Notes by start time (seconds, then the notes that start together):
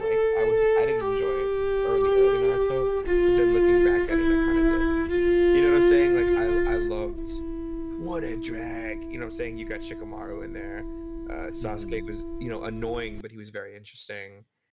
0.00 A4
1.00 G4
3.06 F4
4.09 E4
5.08 F4
7.11 E4